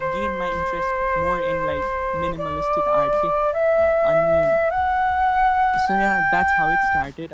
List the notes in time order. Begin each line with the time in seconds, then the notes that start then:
0.00 C5
2.37 D5
3.53 E5
4.70 F#5
5.87 G5